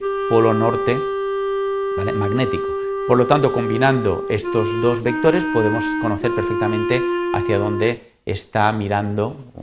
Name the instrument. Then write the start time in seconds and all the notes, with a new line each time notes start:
clarinet
0.01 G4
4.42 F4
5.03 D#4
6.20 F4